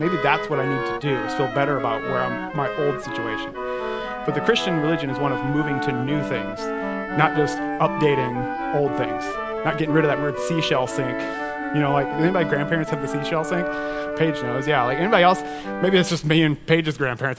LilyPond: <<
  \new Staff \with { instrumentName = "flute" } { \time 4/4 \tempo 4 = 119 dis''4 fis''4 gis''8 fis''8 e''4 | dis''8 e''16 fis''16 dis''4 cis''4 dis''4~ | dis''4 e''4 fis''2 | e''2 fis''4 g''8 a''8~ |
a''8 g''4 fis''4 e''4 d''8~ | d''4. e''4 fis''4.~ | fis''8 e''2 d''4.~ | d''4 fis''2 b'4 | }
  \new Staff \with { instrumentName = "oboe" } { \time 4/4 b'4 cis''4 dis''4. cis''8~ | cis''4 c''4 gis'4 b'4~ | b'8 a'8 gis'4 b'4 fis'4 | b'4 a'2~ a'8 d''8 |
cis''8 b'4 a'8 d''4 cis''8 a'8~ | a'8 b'4 a'2 b'8~ | b'4. a'8 g'8 fis'4. | a'2. g'4 | }
  \new Staff \with { instrumentName = "clarinet" } { \time 4/4 gis'4 fis'8 f'8 dis'4 e'8 gis'8 | a'8 dis'8 gis'8 fis'8 e'4 fis'4 | b2 d'2~ | d'4 cis'4 d'4. e'8~ |
e'8 d'8 e'8 fis'8. g'16 a'4 fis'8~ | fis'4. e'4 d'4.~ | d'4. cis'4 d'4.~ | d'1 | }
  \new Staff \with { instrumentName = "bassoon" } { \time 4/4 gis4 ais4 c'4 cis'4 | fis4 gis4 cis4 b8 a8 | gis8 fis8 e4 b4 a4 | g4 a8 g8 fis8 e8 d8 g8 |
a8 b8 cis'8 d'4 a4 d'8~ | d'8 b4 cis'4 d'8 cis'8 b8 | a8 g4 a4 d4.~ | d2. g4 | }
>>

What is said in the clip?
Maybe that's what I need to do, is feel better about where I'm, my old situation. But the Christian religion is one of moving to new things, not just updating old things. not getting rid of that weird seashell sink. You know, like, anybody grandparents have the seashell sink? Paige knows, yeah. Like, anybody else? Maybe it's just me and Paige's grandparents.